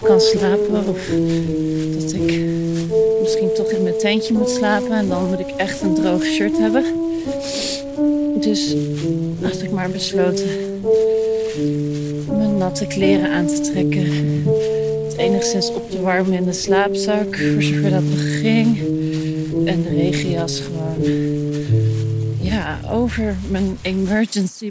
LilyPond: \new Staff \with { instrumentName = "tuba" } { \time 4/4 \tempo 4 = 83 a8 gis8 fis8 e8 dis4 e4 | a2 b4 cis'4 | dis'4 e'4 cis'4 d'4 | d8 e8 fis4 g4 a4 |
d4 cis'4 d'4 d4 | a4 ais4 fis4 g4 | d2 dis4 e8 d8 | cis4 d4 a,4 d,4 | }